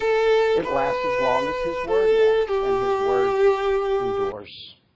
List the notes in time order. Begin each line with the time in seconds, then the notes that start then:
0.00 A4
0.63 B4
1.87 A4
2.48 G4